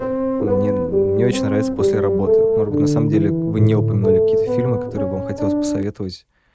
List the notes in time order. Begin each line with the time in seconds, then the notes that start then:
0.00 C4
0.46 B3
0.91 G3
1.32 C4
1.78 G3
2.24 A3
2.69 D3
3.10 E3
3.57 A2
4.02 A3
4.46 B3
4.95 C#4
5.38 D4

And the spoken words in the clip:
Мне, мне очень нравится «После работы». Может быть, на самом деле вы не упомянули какие-то фильмы, которые бы вам хотелось посоветовать